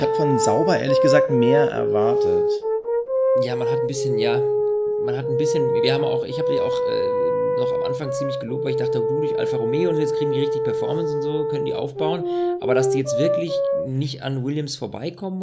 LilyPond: \new Staff \with { instrumentName = "horn" } { \time 4/4 \tempo 4 = 138 a'2 c''4 ais'4 | gis'2 a'8 ais'8 c''4 | ais'4 gis'2. | ais'2~ ais'8 b'4.~ |
b'2~ b'8 cis''4 a'8~ | a'1~ | a'2.~ a'8 g'8 | f'4 g'4 d''4 cis''4 | }